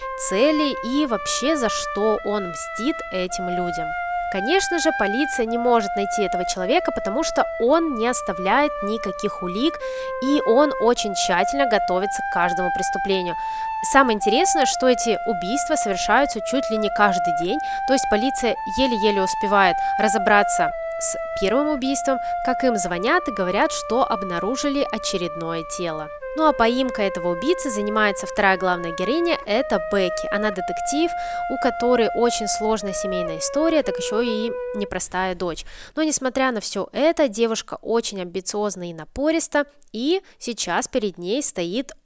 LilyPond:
\new Staff \with { instrumentName = "flute" } { \time 4/4 \tempo 4 = 55 c''4 d''4 e''4 f''4 | g''4 f''4 e''4 d''4~ | d''4 c''4 f''4 g''4 | a''4 g''8 f''4. e''8 f''8 |
g''4 a''4 g''8 f''8 e''4 | f''4 d''2. | c''2 cis''4 dis''4 | f''2 dis''8 cis''8 b'4 | }